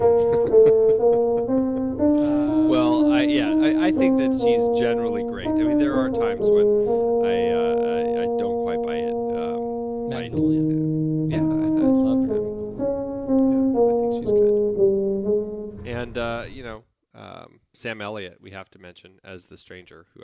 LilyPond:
\new Staff \with { instrumentName = "tuba" } { \time 4/4 \tempo 4 = 122 ais4 a4 ais4 c'4 | d'4 dis'4 d'4 dis'4 | c'4 ais2 dis'8 d'8 | c'8 ais8 gis4 ais2~ |
ais1~ | ais4 dis2 dis'4 | c'4 gis4 cis'4 c'4 | ais4 gis4 g4 gis4 | }